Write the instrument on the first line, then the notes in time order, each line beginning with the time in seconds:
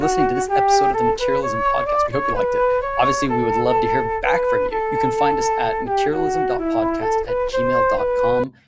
flute
0.00 F#4
0.48 G4
0.93 A4
1.18 B4
1.41 C#5
1.86 D5
2.11 C#5
2.35 B4
2.81 C#5
3.28 A4
4.23 B4
4.70 A4
5.86 G4
6.11 F#4
6.58 E4
7.01 A4
7.27 B4
7.52 C5
7.97 B4